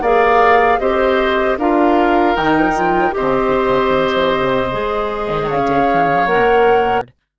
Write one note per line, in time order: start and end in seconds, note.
0.00 0.78 A#3
0.00 0.80 G#4
0.00 0.79 D5
0.00 0.79 F5
0.79 1.57 C4
0.79 1.58 G4
0.79 1.57 C5
0.79 1.57 D#5
1.57 2.35 D4
1.57 2.37 F4
1.57 3.14 A#4
1.57 2.36 F5
2.35 3.13 D#4
2.35 2.75 D#4
2.35 3.14 G5
2.75 3.11 F4
3.11 4.72 C4
3.11 4.67 G4
3.11 5.46 C5
3.11 5.48 D#5
4.71 5.49 G#3
4.71 6.26 G#4
5.46 6.25 C#4
5.46 7.01 C#5
5.46 6.26 F5
6.25 7.01 A#3
6.25 7.01 A#4
6.25 7.01 F#5